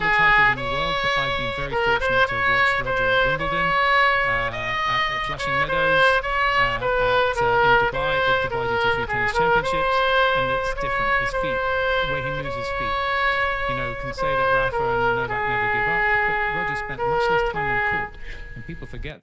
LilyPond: \new Staff \with { instrumentName = "oboe" } { \time 4/4 \tempo 4 = 106 gis'4 cis''2 ais'8 c''8 | cis''4 c''4 cis''2 | dis''4. cis''8 c''4 cis''4 | b'4 ais'4 c''4 ais'4 |
gis'8 ais'8 c''2 cis''4 | c''2 cis''2~ | cis''4 c''4 ais'4 gis'4~ | gis'2 ais'4 gis'4 | }